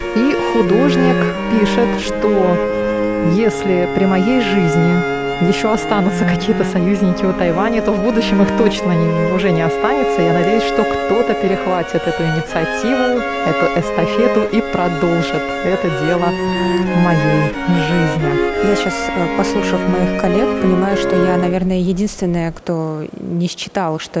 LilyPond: <<
  \new Staff \with { instrumentName = "violin" } { \time 4/4 \tempo 4 = 89 cis''2. c''4~ | c''4 f''2.~ | f''2 dis''2~ | dis''2 f''2~ |
f''4. fis''4 gis''8 fis''8 f''8~ | f''8 dis''4 f''2 fis''8 | ais''4 gis''4 fis''4 f''4~ | f''4 dis''2 cis''4 | }
  \new Staff \with { instrumentName = "violin" } { \time 4/4 ais'4 gis'4 ais'4 gis'4~ | gis'1~ | gis'1 | ais'4 c''4 cis''2~ |
cis''2~ cis''8 dis''4 cis''8~ | cis''8 c''4 cis''2~ cis''8~ | cis''4 c''4 ais'4 gis'4 | ais'2 gis'8 fis'8 f'4 | }
  \new Staff \with { instrumentName = "viola" } { \time 4/4 f'2 dis'2~ | dis'4 cis'2.~ | cis'2 c'2 | dis'4 gis'2.~ |
gis'4. ais'4 gis'4.~ | gis'2.~ gis'8 fis'8~ | fis'8 f'8 dis'4 cis'8 dis'8 f'8 dis'8 | cis'2 c'4 gis4 | }
  \new Staff \with { instrumentName = "cello" } { \time 4/4 ais4 f4 g4 gis4 | gis,4 cis2.~ | cis8 dis8 f8 fis8 gis2 | g4 gis4 cis'2~ |
cis'4 c'8 ais4 c'4 cis'8~ | cis'8 gis4 cis'4.~ cis'16 b16 ais8 | fis4~ fis16 gis8. ais8 c'8 cis'8 c'8 | ais8 gis8 fis4 gis4 cis4 | }
>>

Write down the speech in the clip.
И художник пишет, что если при моей жизни еще останутся какие-то союзники у Тайваня, то в будущем их точно не, уже не останется. Я надеюсь, что кто-то перехватит эту инициативу, эту эстафету и продолжит это дело моей жизни. Я сейчас, э, послушав моих коллег, понимаю, что я, наверное, единственная, кто не считал, что